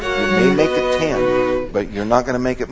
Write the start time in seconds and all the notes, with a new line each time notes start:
0.00 A#3 F#4 C#5 F#5
0.28 F#3
0.55 B3 B4 D#5
1.09 B2 D#4 F#4 B4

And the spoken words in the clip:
You may make it ten, but you're not going to make it